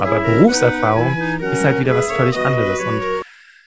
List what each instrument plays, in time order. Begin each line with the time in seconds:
0.00 tuba C#4, clarinet E4, viola G#4, trumpet E5
0.24 viola A#4
0.47 tuba B3, clarinet D#4, viola B4, trumpet F#5
0.94 tuba E3, clarinet E4, trumpet G#5
1.17 clarinet D#4
1.39 tuba F#3, clarinet C#4, viola A#4, trumpet F#5
1.83 tuba G#3, clarinet G#4, viola B4
1.89 trumpet E5
2.08 tuba A#3, viola C#5
2.31 tuba B3, clarinet F#4, viola D#5, trumpet D#5
2.56 viola B4
2.78 tuba F#3, trumpet C#5
3.01 viola A#4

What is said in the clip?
Aber Berufserfahrung ist halt wieder was völlig anderes. Und